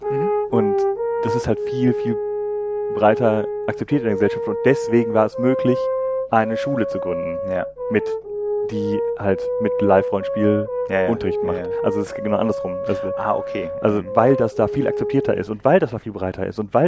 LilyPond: \new Staff \with { instrumentName = "horn" } { \time 4/4 \tempo 4 = 124 gis'4 g'4 ais'4 gis'4~ | gis'1 | ais'2. c''4~ | c''4 cis''2. |
b'8 a'8 gis'4 ais'4 b'4~ | b'4 cis''4 b'8 ais'8 gis'4 | ais'4 cis''2.~ | cis''4 c''4 gis'2 | }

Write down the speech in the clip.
Mhm. Und das ist halt viel, viel breiter akzeptiert in der Gesellschaft und deswegen war es möglich, eine Schule zu gründen, Ja. mit die halt mit Live-Rollenspiel Ja, ja. Unterricht macht. Ja. Also es ist genau andersrum. Also, Ah, okay. also Mhm. weil das da viel akzeptierter ist und weil das da viel breiter ist und weil